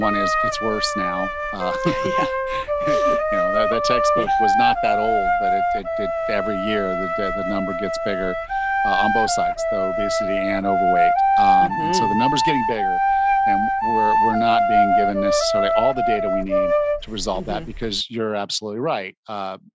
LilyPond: \new Staff \with { instrumentName = "flute" } { \time 4/4 \tempo 4 = 113 dis''4 d''2 c''4~ | c''4 d''4 dis''4 d''4 | g''4 f''2 e''4~ | e''1 |
g''4. f''8 e''2 | f''4 g''4 a''2 | g''2 a''4 f''4~ | f''8 d''8 e''4 f''8 e''8 d''4 | }